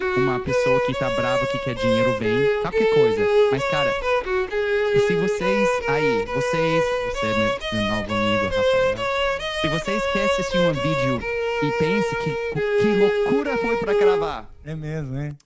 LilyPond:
\new Staff \with { instrumentName = "violin" } { \time 4/4 \tempo 4 = 134 fis'4 b'4 cis''2 | c''4 gis'4 a'4 gis'4 | cis''4 b'8 fis'8 gis'2 | b'4 ais'4 b'2 |
cis''4 dis''4 cis''4 c''4 | cis''4 dis''4 cis''4. c''8 | cis''4 ais'2. | gis'2 ais'4 gis'4 | }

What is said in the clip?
uma pessoa que tá brava que quer dinheiro vem, qualquer coisa. Mas, cara, se vocês aí, vocês, você, meu, meu novo amigo Rafael, se vocês querem assistir um vídeo e pensa que, que loucura foi pra gravar, É mesmo, hein?